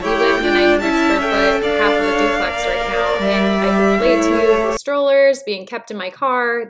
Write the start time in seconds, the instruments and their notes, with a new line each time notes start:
0.00 cello E4, viola G4, violin C#5 G5
0.40 cello D4, viola F4, violin D5
0.78 cello C#4, viola E4, violin E5 A5
1.20 viola A4, violin G5
1.62 cello D4, violin D5 F5
2.01 violin C#5
2.38 cello A#3, viola A#4, violin D5
3.18 cello G3, violin E5
3.61 viola G4
4.00 cello A3, viola E4, violin C#5
4.41 viola A4
4.63 viola G4